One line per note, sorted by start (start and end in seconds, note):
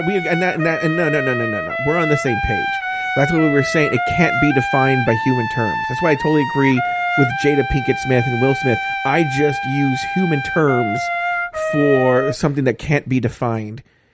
0.00 0.56 F#5
0.59 1.69 D#5
1.69 2.25 E5
2.26 2.81 G5
2.81 3.37 F#5
3.37 3.94 E5
3.95 4.50 F5
4.50 5.06 G5
5.06 6.17 A5
6.17 6.73 A#5
6.76 7.29 F5
7.29 10.66 G5
10.66 11.51 F5
11.53 12.37 D#5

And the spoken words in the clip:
We and that, and that and no, no, no, no, no, no. We're on the same page. That's what we were saying. It can't be defined by human terms. That's why I totally agree with Jada Pinkett Smith and Will Smith. I just use human terms for something that can't be defined